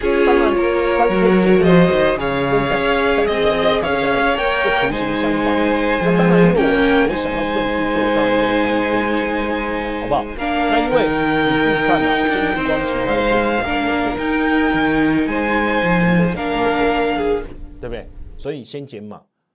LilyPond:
<<
  \new Staff \with { instrumentName = "violin" } { \time 4/4 \tempo 4 = 110 cis''2. dis''4 | f''2 dis''4 f''4 | g''4 gis''2. | g''4 gis''2.~ |
gis''2. f''4 | g''1 | f''2 g''2 | gis''2 f''2 | }
  \new Staff \with { instrumentName = "violin" } { \time 4/4 gis'4 ais'2 c''4 | cis''2 dis''4 cis''4~ | cis''4 c''2. | ais'4 c''2.~ |
c''2. ais'4~ | ais'2. c''4~ | c''4 ais'2. | c''2 ais'4. gis'8 | }
  \new Staff \with { instrumentName = "viola" } { \time 4/4 f'2 fis'2 | gis'1 | ais'4 dis'2 gis4 | cis'4 dis'2.~ |
dis'2. d'4 | dis'1~ | dis'4 d'4 dis'2~ | dis'2 d'2 | }
  \new Staff \with { instrumentName = "cello" } { \time 4/4 cis'4 ais4 fis4 f8 dis8 | cis4 cis'4 c'4 cis'4 | ais4 gis2 f4 | ais4 gis2.~ |
gis2. ais4 | dis2 dis'8 d'8 c'8 ais8 | gis4 ais4 dis'4 dis4 | gis4 f4 ais2 | }
>>